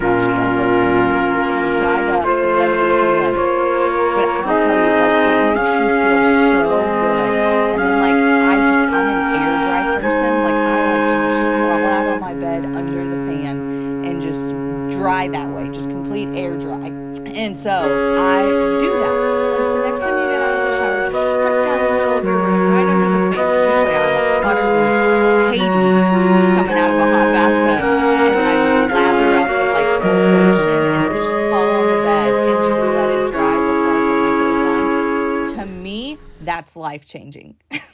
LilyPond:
<<
  \new Staff \with { instrumentName = "trumpet" } { \time 4/4 \tempo 4 = 54 ais'2 c''4 cis''4 | dis''4 f''4 dis''4 f''4 | g''4 gis''2 f''4~ | f''1~ |
f''2 fis''4 dis''4 | cis''4 dis''4 f''4 ais''4 | gis''4 fis''4 f''4 dis''4~ | dis''2 cis''2 | }
  \new Staff \with { instrumentName = "saxophone" } { \time 4/4 f'2 c''4. ais'8 | gis'1 | ais'4 c''2 gis'4~ | gis'1 |
cis''2. b'4 | ais'4 b'2 cis''4 | c''4 ais'4 gis'8 cis''4.~ | cis''4 c''4 gis'2 | }
  \new Staff \with { instrumentName = "clarinet" } { \time 4/4 cis'2 f'2 | dis'4 cis'4 gis4 cis'4~ | cis'4 dis'2 cis'4~ | cis'1 |
gis'2 fis'2~ | fis'2 gis'4 fis'8 f'8 | dis'4 cis'8 dis'8 f'8 fis'16 gis'16 ais'4 | gis'4. fis'8 e'2 | }
  \new Staff \with { instrumentName = "cello" } { \time 4/4 ais,4 ais4 a4 ais4 | c'4 cis'4 c'4 cis'4 | ais4 gis2 cis4~ | cis1 |
cis'4 b4 ais4 b4 | fis4 b8 ais8 gis4 fis4 | gis4 ais8 c'8 cis'8 ais8 fis8 dis8 | gis2 cis'2 | }
>>